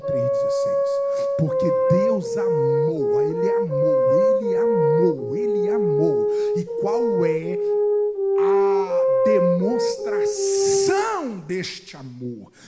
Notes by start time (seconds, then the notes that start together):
0.00 C#5
1.45 C5
2.21 A#4
2.95 G#4
3.30 A#4
3.69 C5
4.41 A#4
5.17 G#4
6.67 A#4
7.41 G#4
8.13 G4
8.87 C5
9.59 A#4
9.98 G#4
10.34 G4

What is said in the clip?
3,16. Porque Deus amou, ele amou, ele amou, ele amou. E qual é a demonstração deste amor?